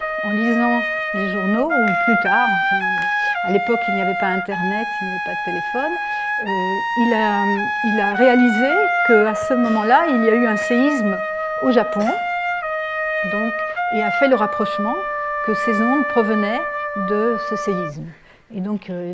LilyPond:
\new Staff \with { instrumentName = "trumpet" } { \time 4/4 \tempo 4 = 107 dis''2. f''4 | g''4 gis''4 f''2 | gis''2.~ gis''8 ais''8~ | ais''4. gis''4 fis''4 f''8~ |
f''8 dis''2.~ dis''8~ | dis''4. f''4 dis''4.~ | dis''8 f''4 d''2~ d''8~ | d''1 | }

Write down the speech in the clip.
en lisant les journaux, ou plus tard, enfin, à l'époque il n'y avait pas Internet, il n'y avait pas de téléphone, euh, il, a, il, a, réalisé qu'à ce moment-là, il y a eu un séisme au Japon, donc, et a fait le rapprochement que ces ondes provenaient de ce séisme. Et donc euh,